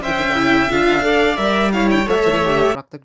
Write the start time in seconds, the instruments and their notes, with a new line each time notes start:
0.00 cello C#4, viola C5, violin E5 G5
0.34 viola E4
0.69 cello D4, viola F4, violin F5
1.01 viola A4, violin D5
1.36 cello G3, viola A#4, violin E5
1.72 viola E4, violin C#5 F5
1.90 violin G5
2.05 cello A3, viola A4, violin E5
2.44 viola G4